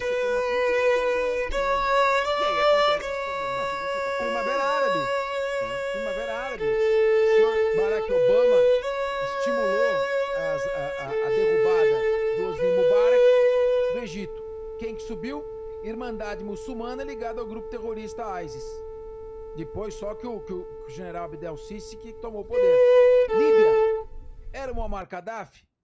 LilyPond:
\new Staff \with { instrumentName = "violin" } { \time 4/4 \tempo 4 = 80 b'2 cis''4 d''4 | cis''1~ | cis''8. a'2 b'4 cis''16~ | cis''2~ cis''8. a'4~ a'16~ |
a'8. b'2 a'4~ a'16~ | a'1~ | a'1~ | a'2 b'4 a'4 | }